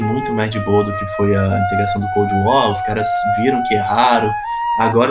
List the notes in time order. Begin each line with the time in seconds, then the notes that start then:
0.00 G#4
0.50 D#5
1.48 F5
1.99 F#5
2.48 G#5
2.69 F#5
2.97 F5
3.44 F#5
3.95 G#5
4.44 A#5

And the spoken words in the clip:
muito mais de boa do que foi a integração do Cold War, os caras viram que erraram. Agora